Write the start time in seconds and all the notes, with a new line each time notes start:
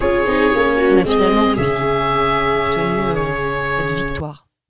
0.00 C#4 F4 G#4 C#5
0.26 C4 D#4
0.54 A#3 C#4
0.76 F#4
1.03 G#3 C4 G#4 D#5
1.56 C#3 C#4 E5
3.14 C#5